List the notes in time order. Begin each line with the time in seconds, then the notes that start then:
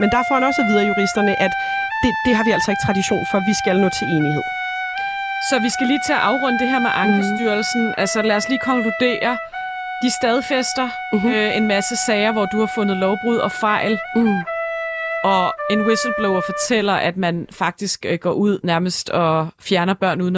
0.00 F5
1.15 G5
1.90 A5
2.68 G5
4.19 F#5
4.94 G5
5.71 F#5
6.47 G5
7.20 F#5
7.97 E5
9.52 F#5
13.67 E5
14.04 F#5
14.24 G5
14.45 E5
15.57 D5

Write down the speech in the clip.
Men der får han også at vide af juristerne, at det, det har vi altså ikke tradition for. Vi skal nå til enighed. Så vi skal lige til at afrunde det her med Ankestyrelsen. Mm. Altså lad os lige konkludere. De stadfæster mm-hmm. øh, en masse sager, hvor du har fundet lovbrud og fejl. Mm. Og en whistleblower fortæller, at man faktisk øh, går ud nærmest og fjerner børn uden